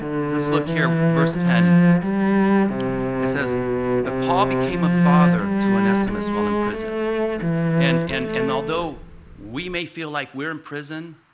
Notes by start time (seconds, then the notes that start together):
0.00 D3
0.66 E3
1.34 F3
2.02 G3
2.69 C3
3.37 B2
4.06 C3
4.71 F3
5.40 G3
6.09 G#3
6.72 A3
7.41 E3
8.10 A3